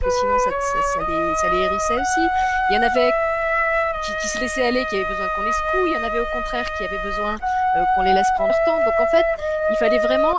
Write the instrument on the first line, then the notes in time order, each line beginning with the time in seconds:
flute
0.01 B4
0.50 C#5
0.99 D#5
1.97 F#5
2.95 E5
3.92 D#5
7.39 F#5
8.37 E5
9.37 D#5